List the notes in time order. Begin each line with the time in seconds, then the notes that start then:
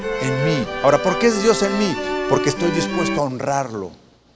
0.00 A3 A4 C5 F#5
0.63 B3 G4 D5 G5
1.28 C4 E5 A5
1.91 D4 F#4 D5
2.55 G3 D4 B4 G5
2.88 E4 C#5